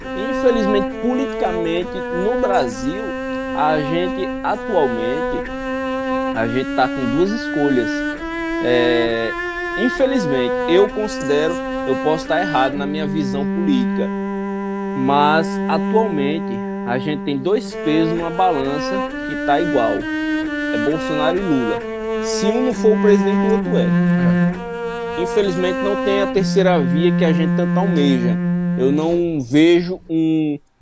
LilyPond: \new Staff \with { instrumentName = "cello" } { \time 4/4 \tempo 4 = 66 c'4 a4 b4 c'4~ | c'4 b4 c'4 cis'4 | d'4 e'4 f'4 b4 | c'4. d'8 g2~ |
g2.~ g8 a8 | ais8 c'8 d'4 dis'8 d'8 c'8 ais8 | a4 g4 f4 ais4 | c'4 f2. | }